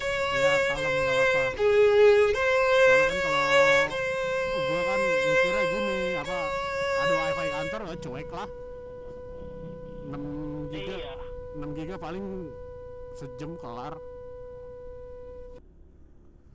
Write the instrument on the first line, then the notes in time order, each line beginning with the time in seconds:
violin
0.00 C#5
0.75 C5
1.57 G#4
2.33 C5
3.09 C#5
3.90 C5
6.24 C#5
7.79 B4